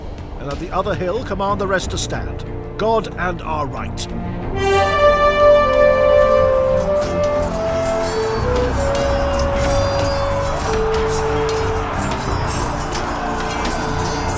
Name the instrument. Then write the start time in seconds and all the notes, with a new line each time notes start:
horn
0.00 A#4
5.61 C5
6.85 D5
7.49 E5
8.12 A4
8.41 B4
8.74 C#5
10.64 A4